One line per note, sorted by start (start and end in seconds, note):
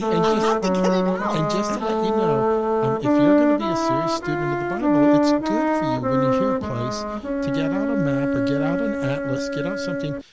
0.00 0.60 A3
0.61 1.19 F#3
1.19 1.79 G#3
1.79 2.99 A3
3.03 3.59 D4
3.59 4.19 E4
4.21 4.80 F4
4.80 5.40 D4
5.41 6.01 D#4
6.01 6.60 C4
6.60 7.20 G#3
7.22 10.21 C#4